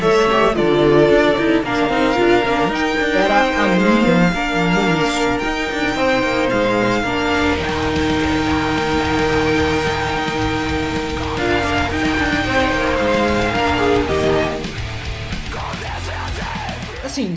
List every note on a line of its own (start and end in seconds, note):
0.00 0.56 A3
0.00 0.27 A4
0.00 0.55 C#5
0.00 0.54 E5
0.31 0.53 G4
0.53 1.09 D3
0.53 1.34 F4
0.53 1.63 A4
0.53 1.62 D5
1.09 1.36 D4
1.37 1.62 D#4
1.37 1.64 E4
1.62 1.88 A#3
1.62 1.90 D4
1.62 3.23 A#4
1.62 2.72 F5
1.88 2.15 C4
1.88 2.14 D#4
2.14 2.46 D4
2.14 2.41 F4
2.46 2.68 A#3
2.46 2.70 D4
2.68 2.95 D#4
2.68 4.32 D#4
2.68 3.78 G5
2.99 3.26 D4
3.23 3.53 C4
3.23 4.31 C5
3.53 3.77 A#3
3.77 4.04 G#3
3.77 5.38 F5
4.06 4.33 F3
4.33 5.41 A#3
4.33 5.42 D4
4.33 5.96 A#4
5.38 7.04 D#4
5.38 5.70 D#4
5.38 6.46 G5
5.72 5.95 D4
5.95 6.22 C4
5.95 7.02 C5
6.22 6.49 A#3
6.49 7.03 G#3
6.49 7.57 F5
7.02 7.57 A#3
7.02 7.58 D4
7.02 12.43 A#4
7.58 11.37 D#3
7.58 11.36 D#4
7.58 11.36 G5
11.37 11.62 D4
11.37 11.61 F4
11.37 11.91 F5
11.61 11.90 A#3
11.61 11.88 D4
11.90 12.17 D#4
11.90 13.54 D#4
11.90 12.96 G5
12.18 12.45 D4
12.44 12.72 C4
12.44 13.52 C5
12.72 12.99 A#3
12.96 13.53 G#3
12.96 14.04 F5
13.52 14.08 A#3
13.52 14.08 D4
13.52 13.78 A#4
13.78 14.05 G#4
14.06 14.63 D#3
14.06 14.62 A#3
14.06 14.61 G4
14.06 14.60 D#5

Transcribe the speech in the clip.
desse ano, ou final do ano passado, não sei exatamente, era a Miriam Momesso nas baquetas, como o povo gosta de falar. Assim,